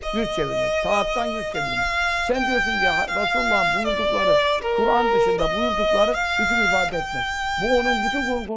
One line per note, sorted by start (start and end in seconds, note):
0.02 1.53 D#5
1.53 2.30 F5
2.34 3.07 G5
3.07 3.84 F5
3.84 4.61 D5
4.61 5.38 A#4
5.38 6.14 D#5
6.14 6.91 F5
6.92 8.46 G5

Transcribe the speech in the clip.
Yüz çevirmek. Taattan yüz çevirmek. Sen diyorsun ki Resulullah'ın buyurdukları, Kur'an dışında buyurdukları hüküm ifade etmez. Bu onun bütün